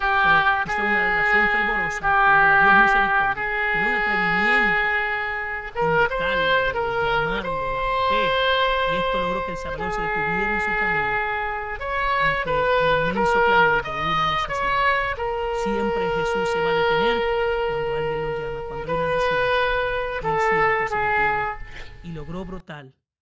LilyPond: \new Staff \with { instrumentName = "oboe" } { \time 4/4 \tempo 4 = 89 g'4 gis'2 g'4~ | g'4 gis'2.~ | gis'8 ais'8 c''4 ais'4 c''4~ | c''2~ c''8 gis'4.~ |
gis'4. cis''4 b'4 ais'8~ | ais'8 dis''4 cis''4 ais'4.~ | ais'1 | b'2 a'4 gis'4 | }